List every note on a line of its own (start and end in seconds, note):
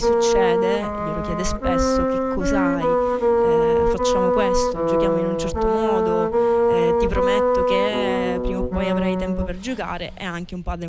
0.00 0.79 A#3
0.80 1.59 G#3
1.60 2.38 C4
2.38 2.78 C#4
2.80 3.19 B3
3.19 3.96 A#3
3.96 4.73 B3
4.73 5.52 E3
5.53 6.31 A3
6.31 7.09 A#3
7.13 7.89 B3
7.89 8.68 B2
8.70 9.49 F#3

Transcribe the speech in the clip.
succede? Glielo chiede spesso che cos'hai? Eh, facciamo questo, giochiamo in un certo modo, eh, ti prometto che prima o poi avrai tempo per giocare, è anche un padre